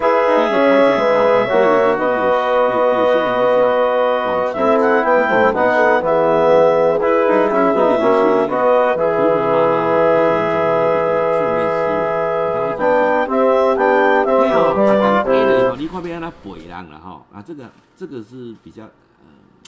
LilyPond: <<
  \new Staff \with { instrumentName = "clarinet" } { \time 4/4 \tempo 4 = 122 e''1 | dis''1~ | dis''4~ dis''16 e''8 fis''8 g''4 fis''8.~ | fis''16 e''2 b'4 e''8.~ |
e''4~ e''16 dis''4 e''4.~ e''16~ | e''1~ | e''2 g''4 e''4 | g''4 e''4 d''4 c''4 | }
  \new Staff \with { instrumentName = "horn" } { \time 4/4 b'4 cis''4 b'4 cis''4 | b'1~ | b'4~ b'16 a'4 b'8 c''8 b'8 a'16~ | a'16 gis'2.~ gis'8.~ |
gis'16 fis'4 b'2~ b'8.~ | b'1~ | b'2. g'4~ | g'4. c''8 b'4 g'4 | }
  \new Staff \with { instrumentName = "trombone" } { \time 4/4 gis'2. fis'4~ | fis'1~ | fis'4~ fis'16 e'2 dis'8.~ | dis'16 b2 e'4. dis'16~ |
dis'16 cis'4 fis'4 gis'4.~ gis'16~ | gis'1~ | gis'2 d'4 c'4 | d'4 c'8 g'4 f'8 e'4 | }
  \new Staff \with { instrumentName = "bassoon" } { \time 4/4 e'8 dis'8 cis'4 gis4 ais4 | b1~ | b4~ b16 c'4 b8 a8 b8.~ | b16 e2 e'8 dis'8 cis'8 b16~ |
b16 ais4 b4 e4.~ e16~ | e1~ | e2 b4 c'4 | b4 c'8 e8 g4 c4 | }
>>